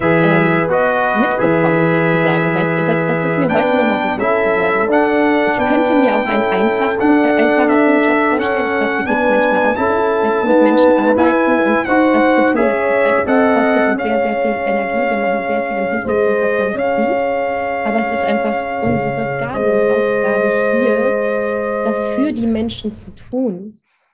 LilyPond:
<<
  \new Staff \with { instrumentName = "trumpet" } { \time 4/4 \tempo 4 = 86 e''4 dis''4 e''2~ | e''4 g''4 e''4 fis''4 | g''2 fis''4 e''4 | fis''4 gis''4 a''2 |
gis''4 fis''4 e''4 fis''4 | f''2. dis''4 | f''1 | dis''1 | }
  \new Staff \with { instrumentName = "horn" } { \time 4/4 b'1~ | b'2 a'2 | b'4 a'2.~ | a'4 b'4 a'4 b'4~ |
b'4 c''4 cis''4 dis''4 | cis''2. c''4 | cis''1 | c''1 | }
  \new Staff \with { instrumentName = "trombone" } { \time 4/4 gis'4 fis'4 gis'2~ | gis'4 d'4 e'4 d'4~ | d'4 e'4 d'2 | cis'4 d'4 e'4 b4 |
e'4 fis'4 gis'4 a'4 | gis'1~ | gis'1~ | gis'1 | }
  \new Staff \with { instrumentName = "tuba" } { \time 4/4 e4 b4 e2~ | e4 b4 cis'4 d'4 | b4 cis'4 d'2 | cis'4 b4 cis'4 dis'4 |
e'4 dis'4 cis'4 c'4 | cis'2. gis4 | cis'2. cis4 | gis1 | }
>>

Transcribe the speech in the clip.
ähm, mitbekommen sozusagen. Weißt, das, das ist mir heute nochmal bewusst geworden, ich könnte mir auch einen einfachen, äh, einfacheren Job vorstellen. Ich glaube, dir geht es manchmal auch so. Weißt du, mit Menschen arbeiten und das zu tun, es, es kostet uns sehr, sehr viel Energie. Wir machen sehr viel im Hintergrund, was man nicht sieht. Aber es ist einfach unsere Gabe und Aufgabe hier, das für die Menschen zu tun.